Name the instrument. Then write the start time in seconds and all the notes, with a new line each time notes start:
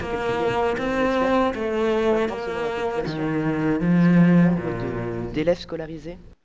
cello
0.00 A#3
0.77 C4
1.54 A3
2.29 A#3
3.06 D#3
3.80 F3
4.56 A#2